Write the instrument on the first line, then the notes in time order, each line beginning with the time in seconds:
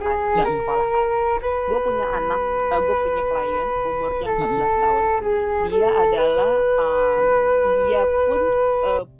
flute
0.00 G#4
0.44 A#4
1.41 B4
4.25 A4
5.21 G#4
5.70 A4
6.16 B4